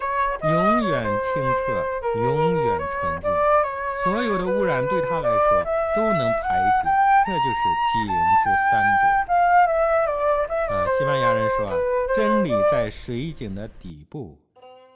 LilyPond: \new Staff \with { instrumentName = "flute" } { \time 4/4 \tempo 4 = 149 cis''4 dis''4 cis''8 c''4.~ | c''4 ais'2 cis''4 | d''4 cis''2 b'4~ | b'4 d''4 e''2 |
fis''4 g''4 ais''2 | a''4 g''2 f''4 | e''4 d''4 e''8 d''8 c''4~ | c''4 b'4 c''4 d''4 | }